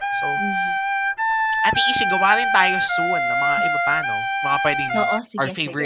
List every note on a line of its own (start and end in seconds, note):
0.00 1.15 G5
1.17 1.74 A5
1.74 2.88 G5
2.88 4.02 F5
4.02 4.89 G5
4.89 5.18 F5